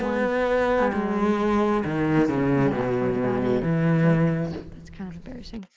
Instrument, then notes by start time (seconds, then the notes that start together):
cello
0.00 B3
0.93 G#3
1.84 D#3
2.28 C#3
2.71 B2
3.62 E3